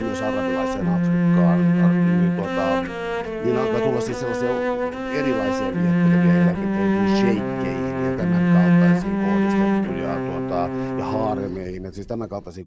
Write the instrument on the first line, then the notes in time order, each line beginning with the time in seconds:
cello
0.00 C4
0.80 F3
2.44 C4
2.86 A#3
3.24 A3
4.12 B3
4.92 C4
5.73 F3
6.54 G3
7.36 C3
8.20 F3
9.01 G3
9.86 C3